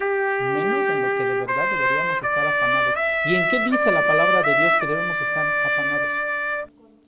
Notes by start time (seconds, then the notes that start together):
0.00 G4
1.47 C5
2.22 D5
2.95 E5
3.71 D5
4.43 E5
4.79 D5